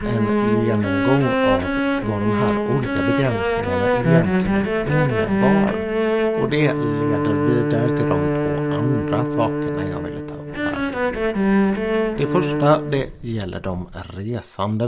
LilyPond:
\new Staff \with { instrumentName = "cello" } { \time 4/4 \tempo 4 = 148 gis2 cis'4 c'4 | cis'4 gis2 cis'4 | ais4 b4 e8 fis8 g8 a8 | b8 a8 g4 a2 |
d1~ | d1~ | d2 d'8 cis'8 b8 a8 | g4 a4 d2 | }